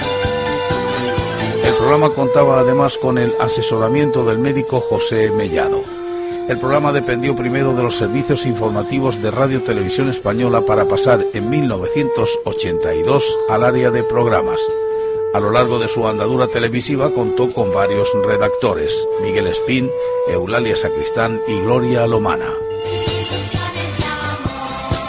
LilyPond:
\new Staff \with { instrumentName = "horn" } { \time 4/4 \tempo 4 = 82 b'2 a'4 b'4 | a'2~ a'8 ais'8 a'8 g'8 | f'1~ | f'4 fis'4 g'4. f'8 |
ais'4 a'2.~ | a'2. fis'4 | b'4. a'4. b'4 | a'1 | }